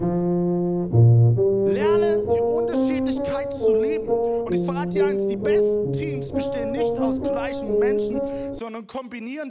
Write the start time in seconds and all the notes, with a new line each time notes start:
0.00 F3
0.92 A#2
1.35 G3
1.78 G#3
2.27 A#3
2.72 C4
3.15 C#4
3.60 A3
4.07 A#3
4.48 F3
4.94 G3
5.42 G#3
5.84 C#3
6.32 C#4
6.77 A#3
6.97 C4
7.22 C#4
7.67 G#3
8.12 C#4